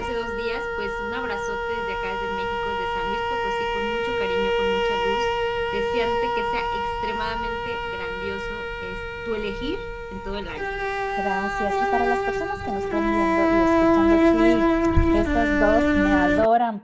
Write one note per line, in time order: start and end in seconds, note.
0.00 10.56 A#4
10.56 12.91 G4
12.91 15.25 E4
15.25 16.42 D4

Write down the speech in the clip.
hace dos días, pues un abrazote desde acá, desde México, desde San Luis Potosí, con mucho cariño, con mucha luz, deseándote que sea extremadamente grandioso tu elegir en todo el año. Gracias. Y para las personas que nos están viendo y escuchando, sí, estas dos me adoran,